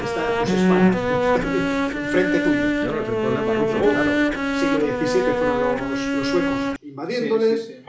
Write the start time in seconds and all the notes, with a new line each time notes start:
0.00 A#3
0.47 F#3
0.93 B3
1.43 C#4
1.92 D4
2.89 A3
3.84 D4
4.35 C#4
4.80 B3
5.79 C#4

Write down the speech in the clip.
está a tus espaldas, no está enfrente tuyo? Claro, es el problema ruso, Luego, claro. Siglo XVII fueron los, los suecos invadiéndoles, Sí,